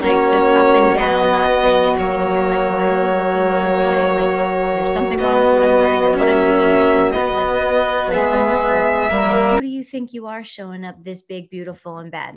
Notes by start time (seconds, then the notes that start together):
0.00 A#3 C#4 F#4 C#5
0.97 B3 D#5
1.98 F#3 A#3 C#5
5.17 B3 D#5
6.13 A#3 C#4 E5
7.11 B3 D#5
8.11 G#3 G#4 E5
9.08 G3 A#3 A#4